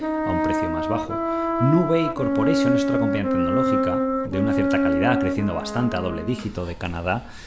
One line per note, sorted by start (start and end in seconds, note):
0.00 1.07 D#4
1.08 2.15 E4
2.15 3.21 C#4
3.21 4.28 C4
4.30 5.36 C#4
5.36 6.43 G#3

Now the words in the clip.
a un precio más bajo. Nubei Corporation es otra compañía tecnológica de una cierta calidad, creciendo bastante a doble dígito de Canadá